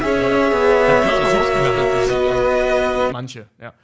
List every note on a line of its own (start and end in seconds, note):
0.00 0.52 C#4
0.00 1.05 G#4
0.00 2.06 C#5
0.00 2.07 E5
0.52 1.03 B3
1.06 2.09 A#3
1.06 3.12 F#4
2.06 3.12 B3
2.06 3.10 B4
2.06 3.12 D#5